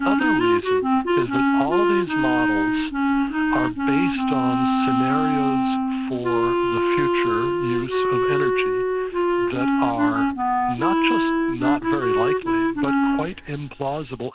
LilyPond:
\new Staff \with { instrumentName = "clarinet" } { \time 4/4 \tempo 4 = 145 cis'8 dis'8 f'8 fis'8 c'8 f'8 cis'4 | f'4 dis'2 cis'4 | dis'4 cis'4 c'2~ | c'2. f'4~ |
f'2. fis'4~ | fis'2 f'4 cis'4 | d'8 cis'8 b4 e'2 | d'8 e'8 fis'4 e'8. d'16 cis'4 | }